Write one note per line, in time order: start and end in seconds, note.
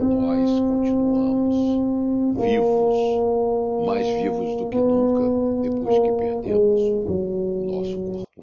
0.00 2.35 C4
2.38 4.72 A#3
4.72 5.85 B3
5.85 6.44 A#3
6.47 7.05 G#3
7.07 8.25 F#3